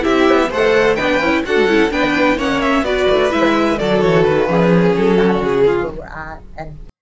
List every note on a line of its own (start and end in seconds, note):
0.00 0.47 E4
0.00 0.49 G4
0.00 0.50 E5
0.06 0.28 C4
0.28 0.50 B3
0.49 0.97 A3
0.49 0.98 A4
0.49 0.96 C5
0.49 0.95 F#5
0.95 1.20 B3
0.95 1.22 D4
0.95 1.43 B4
0.95 1.42 G5
1.20 1.43 C#4
1.20 1.45 E4
1.45 1.67 D4
1.45 1.69 F#4
1.45 1.92 A4
1.45 1.91 F#5
1.67 1.90 C#4
1.67 1.90 E4
1.90 2.37 B3
1.90 2.37 D4
1.90 2.37 B4
1.90 2.38 G5
2.37 2.82 A#3
2.37 2.84 C#4
2.37 2.83 C#5
2.37 2.61 F#5
2.61 2.84 E5
2.82 3.05 B3
2.82 3.30 F#4
2.82 3.78 B4
2.82 3.31 D5
3.09 3.33 A3
3.30 3.80 G#3
3.30 3.77 E4
3.30 3.78 E5
3.78 4.03 F#3
3.78 4.47 F#4
3.78 4.49 A4
3.78 4.00 D5
4.00 4.27 E3
4.00 4.23 C#5
4.23 4.49 D#3
4.23 4.94 B4
4.47 4.96 F3
4.47 5.88 C#4
4.47 5.17 G#4
4.96 5.41 F#3
4.96 5.43 A4
5.17 5.64 F#4
5.41 5.88 C#3
5.41 5.89 G#4
5.66 5.89 F4